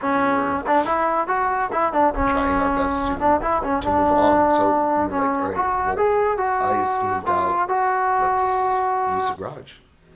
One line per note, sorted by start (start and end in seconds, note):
0.01 0.65 C#4
0.66 0.85 D4
0.85 1.27 E4
1.27 1.70 F#4
1.72 1.92 E4
1.92 2.14 D4
2.14 3.19 C#4
3.19 3.40 D4
3.41 3.62 E4
3.63 3.83 C#4
3.83 5.09 D4
5.09 5.52 C#4
5.55 5.97 F#4
5.97 6.37 G#4
6.37 7.22 F#4
7.26 7.68 F4
7.68 9.36 F#4